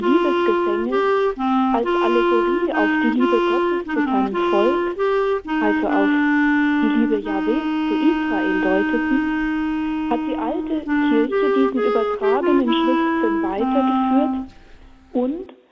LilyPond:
\new Staff \with { instrumentName = "clarinet" } { \time 4/4 \tempo 4 = 133 f'2 g'4 c'4 | f'2 dis'4 f'4~ | f'8 dis'16 d'16 c'8 f'4. g'4 | dis'4 d'2. |
dis'1~ | dis'1 | d'4 g'4 gis'4 g'8 f'8 | e'2 c'2 | }